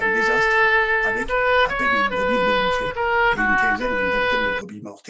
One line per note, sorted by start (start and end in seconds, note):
0.00 1.25 A4
1.28 1.68 B4
1.68 2.10 C#5
2.10 2.94 B4
2.95 3.36 A#4
3.36 3.78 F#4
3.80 4.62 B4